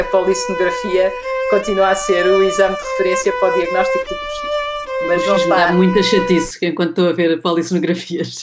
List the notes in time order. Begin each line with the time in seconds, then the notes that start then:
0.01 B4
1.22 C5
1.62 D5
2.83 C5
3.24 B4
3.63 C5
4.06 D5
4.86 C5
5.66 B4